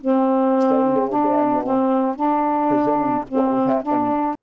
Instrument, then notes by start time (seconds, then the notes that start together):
saxophone
0.00 C4
1.09 D4
1.63 C4
2.15 D4
3.28 C4
3.82 D4